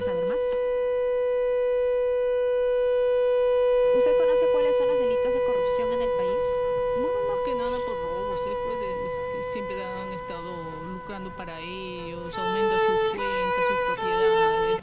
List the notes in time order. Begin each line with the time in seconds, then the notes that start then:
0.00 B4
12.32 A4
13.17 B4
13.97 A4